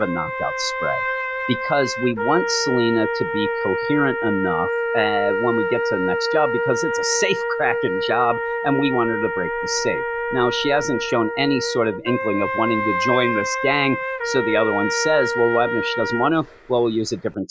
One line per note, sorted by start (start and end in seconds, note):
0.00 2.14 C5
2.16 12.05 A#4
12.05 14.19 C5
14.19 16.33 A#4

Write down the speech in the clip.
a knockout spray because we want Selina to be coherent enough uh, when we get to the next job because it's a safe cracking job and we want her to break the safe. Now, she hasn't shown any sort of inkling of wanting to join this gang. So the other one says, well, what happens if she doesn't want to? Well, we'll use a different